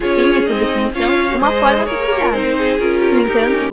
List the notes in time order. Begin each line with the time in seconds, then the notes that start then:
0.00 C#4 F4 G#4 C#5
0.44 C4 D#4 D#5
0.93 C#4 F4 C#5 F5
1.29 F#4
1.38 G#3 G#4 C5 D#5
1.84 A#3 A#4 C#5
2.11 G4
2.21 F4
2.31 C4 D#4 C5
2.57 G#4
2.79 C#4 F4 A#4
3.00 G4
3.13 F4
3.26 D#4 G4
3.51 C#4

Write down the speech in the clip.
fim e por definição, uma forma de cuidado, no entanto,